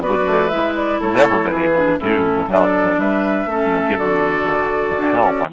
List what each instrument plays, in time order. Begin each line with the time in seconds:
0.00 bassoon B3, clarinet F#4, oboe B4, flute D5
0.26 bassoon A3
0.48 bassoon G#3, clarinet E4, flute E5
0.76 flute D5
0.99 bassoon A3, oboe A4, flute C#5
1.47 bassoon E3, oboe G#4, flute B4
1.75 clarinet D4
1.98 bassoon A2, clarinet C#4, oboe E4, flute A4
2.47 bassoon F#3, clarinet D4, oboe A4, flute D5
2.98 bassoon G3, oboe B4, flute E5
3.45 bassoon A3, clarinet C#4, oboe A4
3.96 bassoon D3, clarinet F#4, flute D5
4.97 bassoon D4
5.22 bassoon C#4